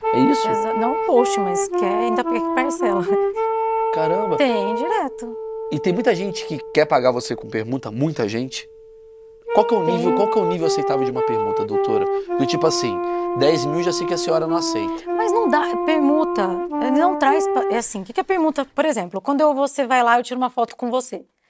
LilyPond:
\new Staff \with { instrumentName = "saxophone" } { \time 4/4 \tempo 4 = 108 a'2 g'4 f'4 | e'4 f'8 g'8 a'2 | ais'4 a'2.~ | a'1~ |
a'4 ais'4 a'4 g'4 | a'4 g'4 f'2~ | f'2 e'4 f'4~ | f'2 d'4 g'4 | }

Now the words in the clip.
É isso? Não post, mas quer ainda quer que parcela. Caramba. Tem, direto. E tem muita gente que quer pagar você com permuta, muita gente. Qual que é o nível, Tem. qual que é o nível aceitável de uma permuta, doutora? Do tipo assim, 10 mil já sei que a senhora não aceita. Mas não dá, permuta, ele não traz, é assim, o que que é permuta? Por exemplo, quando eu, você vai lá, eu tiro uma foto com você.